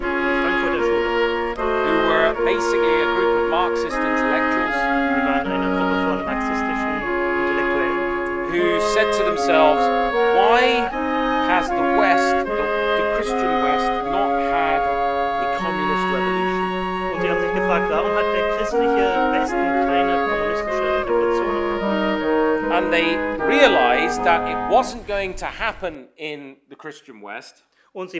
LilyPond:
<<
  \new Staff \with { instrumentName = "flute" } { \time 4/4 \tempo 4 = 77 cis''2 dis''4 cis''4~ | cis''4 dis''4 f''4 dis''4~ | dis''4 cis''2 dis''4 | f''4 fis''4 gis''4 f''4 |
dis''4 fis''4 f''2 | ais''2 gis''4 dis''4 | fis''4 f''4 dis''4 cis''4 | dis''8 cis''8 b'4 ais'8 gis'4. | }
  \new Staff \with { instrumentName = "oboe" } { \time 4/4 gis'4 ais'4 c''4 ais'4~ | ais'4 gis'2 ais'4 | gis'2. c''4 | cis''2 dis''4 cis''4 |
c''4 dis''4 cis''2~ | cis''2. c''4 | ais'4 gis'8 cis''4 c''8 ais'4~ | ais'4. gis'8 g'4 dis'4 | }
  \new Staff \with { instrumentName = "clarinet" } { \time 4/4 f'2 fis'4 f'4~ | f'4 dis'4 cis'8 c'8 cis'4 | c'4 f'2 gis'4~ | gis'4 ais'4 dis'4 f'8 fis'8 |
gis'1 | fis'2 gis'2 | cis'8 dis'8 f'16 fis'16 gis'4 fis'8 f'4 | dis'2 cis'8 b4. | }
  \new Staff \with { instrumentName = "bassoon" } { \time 4/4 cis'4 ais4 a4 ais4~ | ais4 c'4 cis'4 fis4 | gis4 cis2 gis4 | cis'8 c'8 ais4 c'4 cis'4 |
gis4 c'4 cis'4 cis4 | fis2 f8 fis8 gis4 | ais8 c'8 cis'4 gis4 ais8 gis8 | g8 dis8 gis4 dis4 gis,4 | }
>>